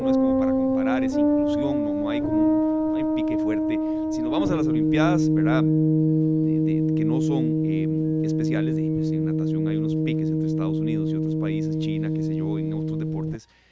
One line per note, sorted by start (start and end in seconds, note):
0.00 1.11 C4
1.11 2.22 D4
2.23 4.45 D#4
4.45 13.34 D#3